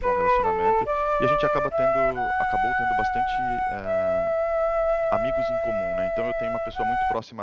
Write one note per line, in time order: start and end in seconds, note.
0.01 0.43 B4
0.43 0.85 A4
0.85 1.70 D5
1.71 2.13 E5
2.14 3.81 F#5
3.81 6.73 E5
6.73 7.15 F#5